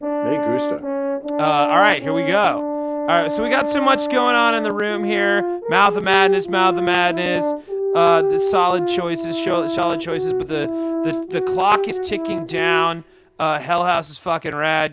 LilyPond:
\new Staff \with { instrumentName = "horn" } { \time 4/4 \tempo 4 = 149 d'2 cis'4 d'4~ | d'4 cis'4 d'2~ | d'1 | f'2 ais'8 gis'8 g'4 |
f'4. e'8 d'4 g'4~ | g'4. f'4 e'4.~ | e'4 fis'4 e'2 | fis'4 g'8 fis'8 e'4 fis'4 | }